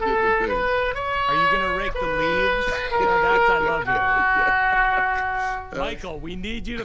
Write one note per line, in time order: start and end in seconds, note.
0.00 0.48 A4
0.48 0.94 B4
0.94 1.91 C#5
1.94 2.90 B4
2.90 3.85 A#4
3.85 5.78 F#4